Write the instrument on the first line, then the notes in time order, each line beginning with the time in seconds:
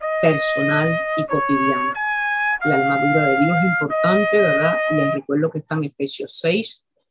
trumpet
0.00 D#5
1.28 C#5
1.94 G#5
2.60 F5
3.89 D#5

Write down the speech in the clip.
personal y cotidiana. La armadura de Dios es importante, ¿verdad? Les recuerdo que está en Efesios 6.